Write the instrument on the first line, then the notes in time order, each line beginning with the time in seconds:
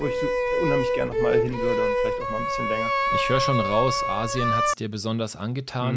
viola
0.00 B4
1.11 A4
1.52 B4
2.20 C#5
4.37 D5